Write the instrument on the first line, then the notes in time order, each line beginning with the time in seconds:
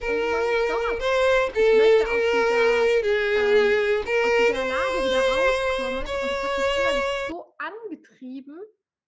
violin
0.00 A#4
0.99 C5
1.54 A4
2.05 A#4
3.02 G#4
4.06 A#4
4.52 C5
6.05 C#5